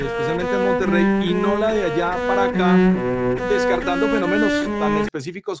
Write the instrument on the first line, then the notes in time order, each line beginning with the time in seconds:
cello
0.01 A#3
0.40 B3
0.84 G3
1.27 G#3
1.70 A#3
2.13 B3
2.53 F#3
2.94 B2
3.38 B3
3.82 C#4
4.24 D4
4.65 G#3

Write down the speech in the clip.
especialmente en Monterrey, y no la de allá para acá, descartando fenómenos tan específicos